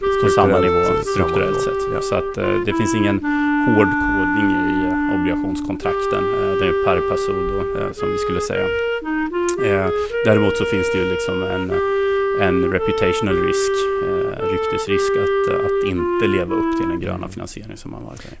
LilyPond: \new Staff \with { instrumentName = "clarinet" } { \time 4/4 \tempo 4 = 113 g'4 a'4 g'2~ | g'8 f'8 e'4 d'2~ | d'2. g'4~ | g'2. gis'4 |
ais'4 dis'8 f'8 g'8 gis'8 ais'4~ | ais'2 g'2 | a'4 g'2 a'4 | g'2 f'4 e'4 | }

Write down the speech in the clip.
på samma nivå strukturellt sett. Ja. Så att eh, det finns ingen hård kodning i eh, obligationskontrakten. Eh, det är per person som vi skulle säga. Däremot så finns det ju liksom en en reputational risk, eh, ryktesrisk att, att inte leva upp till den gröna mm. finansiering som man i.